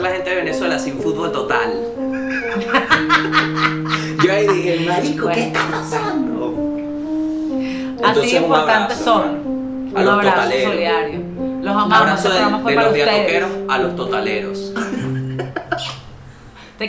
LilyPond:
\new Staff \with { instrumentName = "tuba" } { \time 4/4 \tempo 4 = 124 cis'4 c'4 gis4 ais4 | c'4 ais4 dis2~ | dis1~ | dis8 dis'4 d'4 dis'4 c'8~ |
c'8 ais2 dis'8 d'8 c'8~ | c'8 g2 a8 f8 c'8~ | c'8 f4 c'4 a4 g8~ | g8 f8 g2 c4 | }